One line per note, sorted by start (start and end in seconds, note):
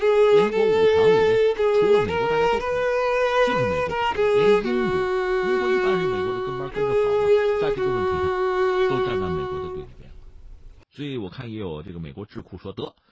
0.00 0.51 G#4
0.51 1.55 A4
1.57 2.08 G#4
2.08 2.60 A#4
2.60 3.88 B4
3.88 4.14 A#4
4.15 4.64 G#4
4.64 6.71 F#4
6.74 7.76 G#4
7.76 9.83 F#4